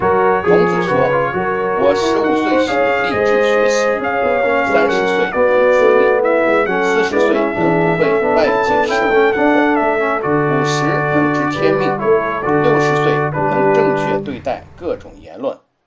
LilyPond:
<<
  \new Staff \with { instrumentName = "trumpet" } { \time 4/4 \tempo 4 = 135 cis''1~ | cis''4 fis''4 f''4 dis''4~ | dis''4 f''2 fis''4 | d''2 e''4 fis''4 |
d''8 e''2~ e''8 a''4 | g''4 fis''4 e''4 d''4~ | d''2. cis''4 | d''2 b'2 | }
  \new Staff \with { instrumentName = "horn" } { \time 4/4 ais'4 gis'8 ais'8 b'4 ais'4~ | ais'4. c''8 cis''4 c''4~ | c''4 cis''4. b'8 ais'4 | fis'2 e'4 a'4 |
e'4 gis'4 a'2~ | a'1~ | a'2 b'4 a'4~ | a'2 g'2 | }
  \new Staff \with { instrumentName = "trombone" } { \time 4/4 fis'4 gis'4 fis'8 f'8 fis'4~ | fis'2 gis'2~ | gis'2 cis'2 | b2. cis'4 |
b8 cis'8 d'4 cis'8 d'8 e'8 d'8 | e'8 cis'8 d'4. cis'8 fis'4~ | fis'2 g'8 fis'8 e'4 | fis'2 d'2 | }
  \new Staff \with { instrumentName = "tuba" } { \time 4/4 fis4 f4 cis4 fis4 | fis'8 e'8 dis'4 cis'4 gis4~ | gis4 cis'8 b8 ais8 gis8 fis4 | b4 a4. gis8 fis4 |
gis4 e4 a8 b8 cis'8 b8 | cis'8 a8 d'4 a4 d4~ | d4 d'4 g4 a4 | d2 g2 | }
>>